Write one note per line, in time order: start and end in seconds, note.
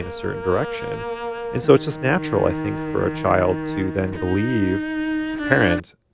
0.00 1.63 A#3
1.63 4.13 D#3
4.16 5.38 D#4
5.38 5.80 D4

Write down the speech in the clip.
in a certain direction. And so it's just natural, I think, for a child to then believe the parent